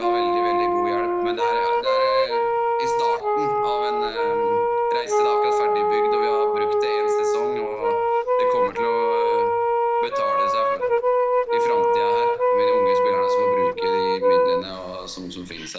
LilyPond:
\new Staff \with { instrumentName = "saxophone" } { \time 4/4 \tempo 4 = 131 f'2. ais'4 | c''4 ais'2 gis'4~ | gis'4 ais'2 gis'4~ | gis'1~ |
gis'4 ais'4 b'4 ais'4~ | ais'2 cis''4. b'16 ais'16 | b'4 ais'2 b'4~ | b'2 ais'4 b'4 | }